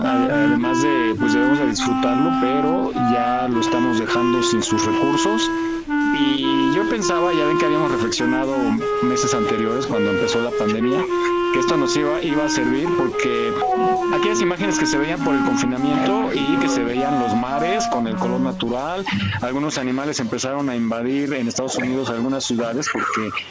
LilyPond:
\new Staff \with { instrumentName = "clarinet" } { \time 4/4 \tempo 4 = 103 c'8 d'8 e'4 d'4 c'4~ | c'4 b4 e'4 f'4 | e'2 d'4 e'4 | f'2 dis'8 cis'8 gis'4~ |
gis'4 ais'4 gis'8 fis'8 f'4~ | f'4 dis'4 f'8 gis'4 fis'8 | f'4 dis'4 cis'4 c'4 | cis'4 b4 ais4 fis4 | }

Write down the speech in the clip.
Además de, pues debemos de disfrutarlo, pero ya lo estamos dejando sin sus recursos. Y yo pensaba, ya ven que habíamos reflexionado meses anteriores cuando empezó la pandemia, que esto nos iba, iba a servir porque aquellas imágenes que se veían por el confinamiento y que se veían los mares con el color natural, algunos animales empezaron a invadir en Estados Unidos algunas ciudades porque